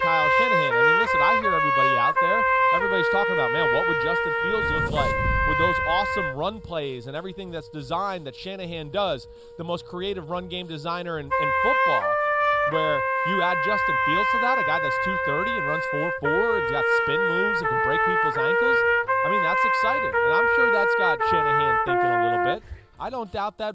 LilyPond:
\new Staff \with { instrumentName = "trumpet" } { \time 4/4 \tempo 4 = 85 c''4 ais'8 c''8 cis''4 c''4 | ais'2. c''4~ | c''4 ais'2.~ | ais'1 |
c''4 d''4 c''2~ | c''2. ais'4~ | ais'4 a'4 ais'4 c''4~ | c''8 ais'4. a'4 f'4 | }